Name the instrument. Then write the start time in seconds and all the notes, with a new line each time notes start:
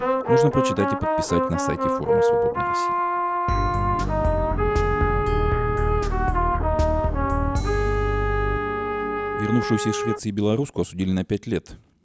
trombone
0.00 C4
0.26 A#3
0.51 C4
0.76 C#4
1.01 D#4
1.28 C4
1.51 C#4
1.76 C4
2.05 A#3
2.54 F4
4.08 D#4
4.57 G#4
6.10 F#4
6.34 F4
6.62 D#4
7.13 C#4
7.64 G#4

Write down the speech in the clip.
можно прочитать и подписать на сайте форума «Свободной России». Вернувшуюся из Швеции белоруску осудили на 5 лет.